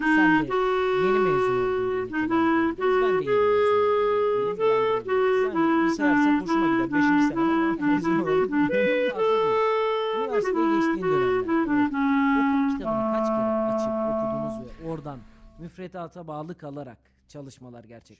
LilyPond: \new Staff \with { instrumentName = "clarinet" } { \time 4/4 \tempo 4 = 131 dis'4 fis'2.~ | fis'8 dis'8 e'4 fis'4 gis'4~ | gis'2 a'4 fis'4 | e'4 d'4 e'4 d'4 |
e'4 d'8 e'8 fis'8 d'8 b'4 | a'2~ a'8 gis'16 fis'16 e'4 | fis'4 e'8 d'8 cis'2 | a1 | }